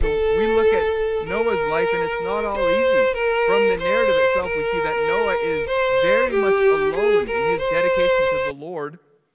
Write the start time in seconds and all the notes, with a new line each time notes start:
0.01 A4
1.25 A#4
2.56 C5
3.13 A#4
3.79 C5
4.43 A#4
5.66 C5
6.30 G4
6.95 G#4
7.26 A#4
7.58 C5